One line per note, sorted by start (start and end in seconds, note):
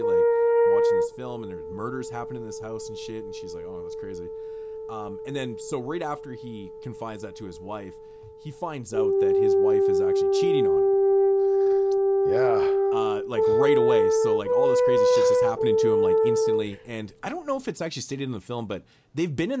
0.00 1.10 A#4
1.10 8.87 A4
8.92 13.33 G4
13.33 14.44 A4
14.44 15.55 B4
15.57 16.68 A4